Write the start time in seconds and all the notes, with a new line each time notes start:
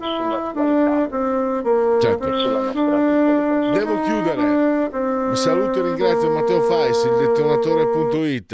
0.00 E4
0.54 D4
1.11 C4
1.64 A#3
2.19 C4
2.73 D4
3.83 D#4
4.35 D4
4.92 C4
5.99 A#3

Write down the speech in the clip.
sull'attualità certo. e sulla nostra vita di conseguenza. Devo chiudere. Saluto e ringrazio Matteo Fais, il detonatore.it.